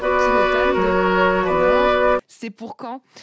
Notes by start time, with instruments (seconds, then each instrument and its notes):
0.00 bassoon B3, clarinet F#4, oboe B4, flute D5
0.73 bassoon F#3, oboe A#4, flute C#5
1.44 bassoon B3, oboe B4, flute D5